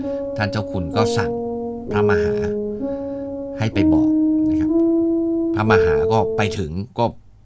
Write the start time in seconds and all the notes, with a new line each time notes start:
0.00 C#4
0.92 A#3
1.89 G#3
2.79 C#4
3.74 D#4
4.68 E4
5.65 A3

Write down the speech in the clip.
ท่านเจ้าคุณก็สั่งพระมหาให้ไปบอกนะครับพระมหาก็ไปถึงก็